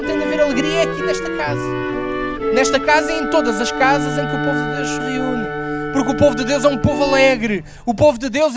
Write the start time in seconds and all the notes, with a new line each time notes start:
0.00 G3 D4 B4
0.26 F#3
0.49 E3 G4 C#5
0.96 F#3 F#4 A#4
1.20 E4
1.45 B2 D4 F#4 B4
1.91 B3 D5
2.36 A3 C#4 A4 E5
2.86 D4 F#5
3.80 D3
6.86 D4 F#4 A5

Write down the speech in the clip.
onde tem de haver alegria, é aqui nesta casa. Nesta casa e em todas as casas em que o povo de Deus se reúne. Porque o povo de Deus é um povo alegre. O povo de Deus,